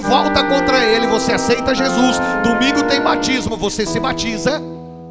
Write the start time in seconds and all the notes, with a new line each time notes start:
0.00 G3 D4 G4 A#4
0.45 F3
0.88 E3 C4
1.74 F3 F4 A4
2.62 A#2 D4 A#4